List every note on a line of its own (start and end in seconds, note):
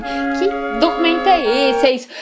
0.00 0.47 C#4
0.00 0.95 C#4
0.00 0.48 G#4
0.00 1.41 F5
0.47 1.41 G#4
0.47 1.87 C#5
0.95 1.41 C4
1.43 1.87 A#3
1.43 1.87 A#4
1.43 1.87 G5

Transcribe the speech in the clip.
Que documento é esse? É isso.